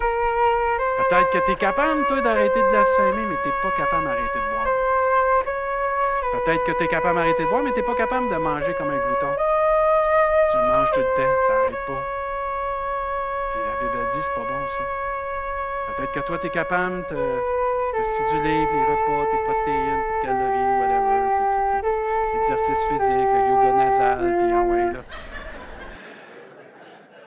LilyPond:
\new Staff \with { instrumentName = "flute" } { \time 4/4 \tempo 4 = 77 ais'4 c''4 cis''4 c''4 | cis''2 c''4 cis''4 | b'2. cis''4 | dis''2 c''4 cis''4~ |
cis''1~ | cis''2 b'4 a'4~ | a'2 g'2 | a'4. g'4. f'4 | }